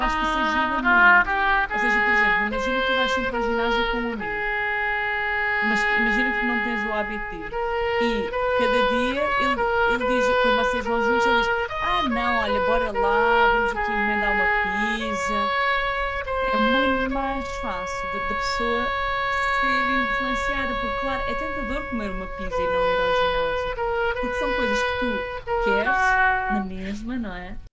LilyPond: \new Staff \with { instrumentName = "oboe" } { \time 4/4 \tempo 4 = 72 dis'4 f'8 g'8 gis'4 c''4 | ais'4 gis'2.~ | gis'4 ais'4 b'4 cis''8 ais'8 | b'4 ais'4 dis''8 cis''8 b'8 ais'8~ |
ais'8 gis'4. cis''4. c''8~ | c''8 cis''2.~ cis''8~ | cis''2. b'4~ | b'8 ais'8 b'4. ais'8 fis'4 | }